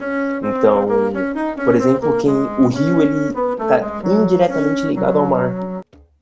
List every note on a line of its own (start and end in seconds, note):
0.00 0.42 C#4
0.42 0.86 C4
0.88 1.10 A#3
1.13 1.34 C#4
1.34 1.56 D#4
1.56 1.78 C#4
1.78 2.00 C4
2.00 2.23 A#3
2.26 2.71 G#3
2.73 3.34 C#4
3.34 3.56 B3
3.58 3.80 A3
3.80 4.02 G#3
4.02 4.47 F#3
4.48 4.92 C#4
4.95 5.82 F#3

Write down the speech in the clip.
Então, por exemplo, quem o rio ele está indiretamente ligado ao mar.